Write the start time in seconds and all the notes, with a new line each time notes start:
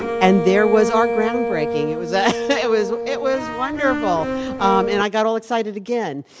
0.00 A#3
3.33 D#4
3.75 D4
4.17 C4
4.59 A#3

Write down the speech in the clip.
And there was our groundbreaking. It was a, it was it was wonderful, um, and I got all excited again.